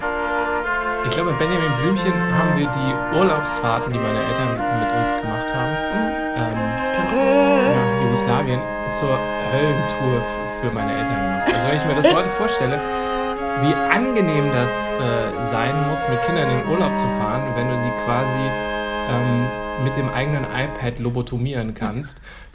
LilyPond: <<
  \new Staff \with { instrumentName = "flute" } { \time 4/4 \tempo 4 = 92 ais'4 c''4 d''4 c''4 | ais'2 dis''4 f''4 | g''2 gis''4 ais''4~ | ais''4 gis''2.~ |
gis''8 f''4. fis''16 gis''16 fis''4.~ | fis''8 f''4 dis''2 f''8~ | f''4. ais''4 gis''4.~ | gis''1 | }
  \new Staff \with { instrumentName = "oboe" } { \time 4/4 f'2 ais'4 a'4 | f'2 c''4 ais'4~ | ais'2 c''4 cis''4~ | cis''4 c''2.~ |
c''8 gis'2 cis''4 dis''8~ | dis''8 cis''4 c''2 cis''8~ | cis''2~ cis''8 c''4.~ | c''1 | }
  \new Staff \with { instrumentName = "trombone" } { \time 4/4 d'4 f'2~ f'8 dis'8 | d'2 g'4 f'4 | dis'2. ais4~ | ais4 dis'2.~ |
dis'8 cis'4 dis'4 ais'4 gis'8~ | gis'1~ | gis'8 ais'4 dis'2~ dis'8~ | dis'1 | }
  \new Staff \with { instrumentName = "cello" } { \time 4/4 ais4 a4 ais4 f4 | ais,4 ais4 c'4 d'4 | dis'2 c'4 g4~ | g4 gis2.~ |
gis8 cis'4 c'4 ais4 c'8~ | c'8 cis'4 gis2 cis'8~ | cis'8 ais8 gis8 g4 gis4.~ | gis1 | }
>>